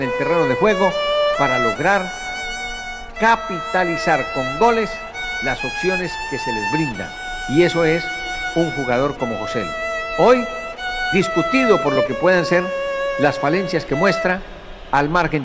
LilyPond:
\new Staff \with { instrumentName = "violin" } { \time 4/4 \tempo 4 = 134 b'4. cis''8 d''4 e''4 | fis''2. e''4~ | e''2.~ e''8 fis''8~ | fis''8 gis''4 a''2 fis''8~ |
fis''1~ | fis''8 e''2.~ e''8 | fis''4 e''4. d''8 cis''4~ | cis''2. e''4 | }